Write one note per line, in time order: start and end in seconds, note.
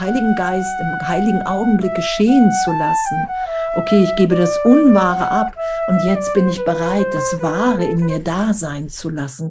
0.00 1.80 F#5
1.80 2.22 E5
2.26 2.67 F#5
2.67 3.05 A5
3.05 3.26 G5
3.26 3.46 F#5
3.46 4.28 E5
4.29 5.08 D5
5.08 5.49 F#5
5.56 6.14 E5
6.14 6.34 D5
6.34 6.55 C5
6.56 6.96 B4
6.96 7.37 C5
7.38 7.77 B4
7.77 7.97 A4
8.00 8.08 B4
8.08 8.19 C5